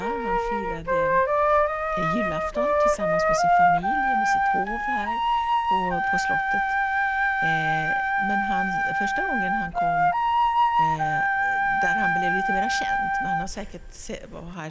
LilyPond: \new Staff \with { instrumentName = "flute" } { \time 4/4 \tempo 4 = 142 ais'2 c''4 d''4 | dis''2 d''4 dis''4 | f''4 g''2 gis''4 | ais''2 g''2~ |
g''1~ | g''2. f''4 | ais''2 g''2~ | g''1 | }